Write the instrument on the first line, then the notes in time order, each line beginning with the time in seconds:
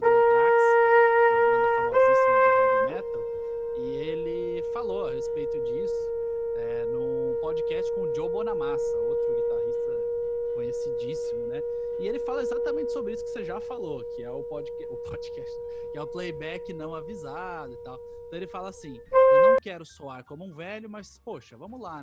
horn
0.02 A#4
1.92 C5
2.91 A#4
19.11 C5